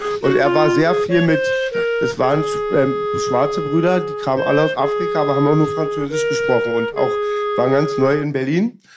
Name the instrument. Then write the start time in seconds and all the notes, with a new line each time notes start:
clarinet
0.00 G#4
0.21 F#4
0.42 F4
0.84 G#4
1.08 C#5
1.27 C5
1.71 A#4
2.18 G#4
4.34 C5
4.78 G#4
6.09 A#4
6.93 G#4